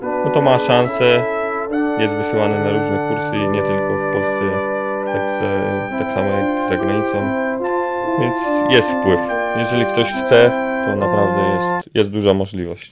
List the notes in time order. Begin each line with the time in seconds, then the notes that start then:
0.00 B3 D4 F#4 B4
0.42 G#4
0.83 C#4 E4 A4 E5
1.68 D4 F#5
2.52 D3
3.35 G3 B4 D5
5.05 G5
5.89 C4 E4 C5
6.30 F4
6.38 D4
6.76 E4 G4
7.18 C4 E4
7.59 F4 A5
8.04 E4
8.42 D4 D5
8.87 C4
9.27 A#3 G5
9.71 G3
10.11 C4 E4 C5
10.99 F3 F4 A5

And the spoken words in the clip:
no to ma szansę, jest wysyłany na różne kursy i nie tylko w Polsce, tak, za, tak samo jak za granicą. Więc jest wpływ. Jeżeli ktoś chce, to naprawdę jest, jest duża możliwość.